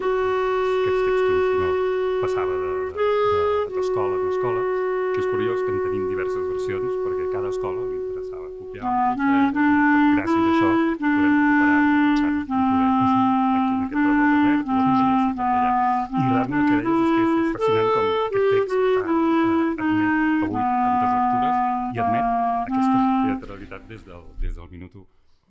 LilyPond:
\new Staff \with { instrumentName = "clarinet" } { \time 4/4 \tempo 4 = 82 fis'1 | gis'4 fis'2.~ | fis'1 | b8 cis'8 d'4 e'4 d'4~ |
d'4 c'2 d'4 | c'4 b4 c'8 d'8 e'4 | a'4 g'8 fis'8 e'4 dis'4 | b2 ais4 c'4 | }